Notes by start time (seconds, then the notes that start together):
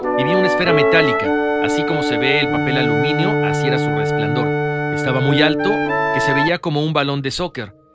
0.00 B3 D4 F#4 D5
0.62 A3 C#4 A4 E5
1.22 D4 F#5
2.48 D3
5.28 D4
5.58 G5
5.85 C#4 E4 A5